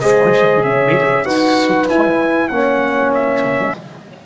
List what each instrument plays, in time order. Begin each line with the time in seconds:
0.00 tuba G#3, trombone G#4, horn C5, trumpet D#5
0.62 tuba C#4, horn C#5, trumpet E5
1.24 tuba D#4, trombone F#4, horn B4, trumpet F#5
1.87 trombone E4, tuba E4, trumpet G#5
2.48 tuba A#3, trombone C#4, horn C#5, trumpet F#5
3.14 trumpet E5